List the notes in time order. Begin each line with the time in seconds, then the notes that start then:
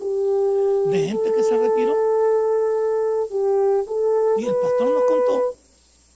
0.00 G4
1.10 A4
3.30 G4
3.87 A4
4.42 B4